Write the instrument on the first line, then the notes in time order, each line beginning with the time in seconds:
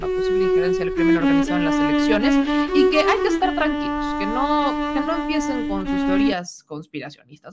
viola
0.01 F#4
0.96 E4
1.20 C#4
1.47 D4
2.20 C#4
2.46 D4
2.68 F#4
2.93 G4
3.17 F#4
3.28 E4
3.41 D4
5.85 C#4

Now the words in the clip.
la posible injerencia del crimen organizado en las elecciones y que hay que estar tranquilos, que no, que no empiecen con sus teorías conspiracionistas.